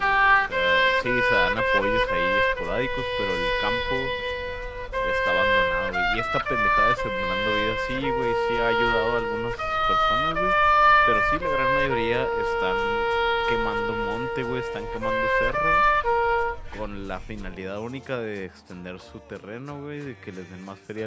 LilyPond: \new Staff \with { instrumentName = "oboe" } { \time 4/4 \tempo 4 = 116 g'4 c''4 b'4 c''8 b'8 | c''4 b'2.~ | b'4. c''2 f''8 | e''8 d''4 c''2 ais'8~ |
ais'2~ ais'8 dis''4. | d''2 c''4 ais'4~ | ais'1~ | ais'4 c''4 d''4 ais'4 | }